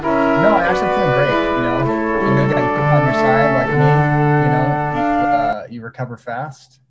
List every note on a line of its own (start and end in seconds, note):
0.00 0.65 C#4
0.00 0.61 E4
0.00 0.63 A#4
0.00 0.61 E5
0.61 1.27 B3
0.61 1.25 F#4
0.61 1.85 B4
0.61 1.84 D5
1.25 1.84 G#3
1.25 2.47 E4
1.84 2.15 A3
1.84 5.53 A4
1.84 2.48 C#5
2.18 2.46 G3
2.46 2.77 F#3
2.46 3.37 D4
2.46 3.05 D5
2.79 3.07 D3
3.05 3.68 A3
3.05 3.66 E5
3.37 3.68 C#4
3.70 4.92 D3
3.70 5.53 D4
3.70 4.93 F#5
4.92 5.53 D4
4.92 5.53 F5